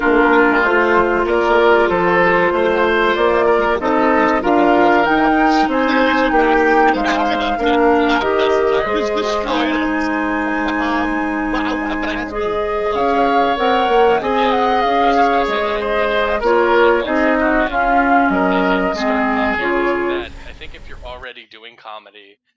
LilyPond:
<<
  \new Staff \with { instrumentName = "flute" } { \time 4/4 \tempo 4 = 95 ais'4 c''4 d''4 c''4~ | c''4 d''4 dis''4 f''4 | g''4 gis''4 g''4 f''4~ | f''4 dis''2 gis''4~ |
gis''2.~ gis''8 dis''8~ | dis''8 f''4 fis''4 gis''8 fis''8 f''8~ | f''8 dis''4. cis''4 dis''4 | f''4 dis''2 cis''4 | }
  \new Staff \with { instrumentName = "oboe" } { \time 4/4 f'2 ais'4 a'4 | c''4. ais'8 a'4 ais'4~ | ais'4 c''4 g'4 c''4 | ais'2 c''2~ |
c''1~ | c''8 cis''2 dis''4. | cis''4 c''4 ais'4 gis'8 fis'8 | f'4 ais'4 gis'2 | }
  \new Staff \with { instrumentName = "clarinet" } { \time 4/4 d'4 f'2.~ | f'2 dis'4 f'4 | dis'1 | d'4 g'4 gis'4 dis'4~ |
dis'2.~ dis'8 gis'8~ | gis'4. ais'4 gis'4.~ | gis'2 f'4 dis'4 | cis'2 c'4 f'4 | }
  \new Staff \with { instrumentName = "bassoon" } { \time 4/4 ais4 a4 ais4 f4 | a4 ais4 c'4 d'4 | dis'4 c'4 ais4 gis4 | ais4 dis4 gis2~ |
gis1~ | gis8 cis'4 c'8 ais8 c'4 cis'8~ | cis'8 gis4. ais4 c'4 | cis'4 fis4 gis4 cis4 | }
>>